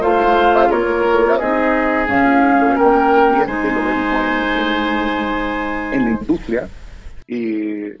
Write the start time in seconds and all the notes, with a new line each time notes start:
0.00 A3 F4 C5 F5
0.70 A#3 A#4 C#5
1.36 C4 D#4 G#4 D#5
2.07 C#4 F5
2.75 A#3 A#4 G5
3.45 G#3 D#4 C5 G#5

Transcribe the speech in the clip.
en los impagos, en los incobrables, mm. eh, lo vemos en nuestros clientes, lo vemos en, en, en la industria, eh,